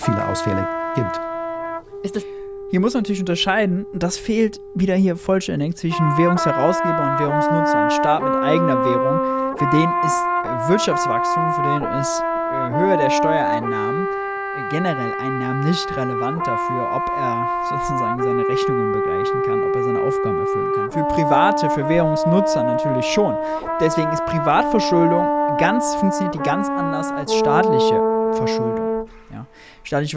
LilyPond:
\new Staff \with { instrumentName = "trombone" } { \time 4/4 \tempo 4 = 66 e'2 g'2~ | g'2~ g'8 f'8 e'4 | d'4 c'4. f'4 e'8 | f'4 e'4 d'4 g'4~ |
g'2 f'2 | g'2. d'4 | dis'2 e'4 d'4~ | d'4 cis'4 a2 | }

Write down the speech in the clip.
viele Ausfälle gibt. Ist das hier muss man natürlich unterscheiden, und das fehlt wieder hier vollständig zwischen Währungsherausgeber und Währungsnutzer. Ein Staat mit eigener Währung, für den ist Wirtschaftswachstum, für den ist äh, Höhe der Steuereinnahmen generell Einnahmen nicht relevant dafür, ob er sozusagen seine Rechnungen begleichen kann, ob er seine Aufgaben erfüllen kann. Für Private, für Währungsnutzer natürlich schon. Deswegen ist Privatverschuldung ganz, funktioniert die ganz anders als staatliche Verschuldung. Ja. Staatliche